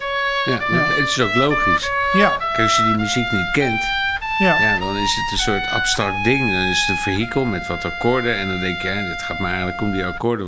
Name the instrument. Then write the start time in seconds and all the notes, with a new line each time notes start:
oboe
0.00 C#5
0.59 D5
1.18 E5
1.49 D5
1.82 C#5
2.39 E5
2.98 F5
3.59 G5
4.21 A5
4.80 A#5
5.38 F#5
5.99 G#5
7.20 F5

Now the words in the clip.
Ja, maar Ja. het is ook logisch. Ja, Kijk, als je die muziek niet kent, ja. ja, dan is het een soort abstract ding. Dan is het een vehikel met wat akkoorden. En dan denk je, ja, dit gaat maar eigenlijk om die akkoorden.